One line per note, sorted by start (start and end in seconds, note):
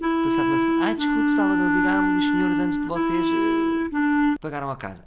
0.00 0.97 E4
0.97 2.90 D4
2.93 3.90 E4
3.91 4.36 D4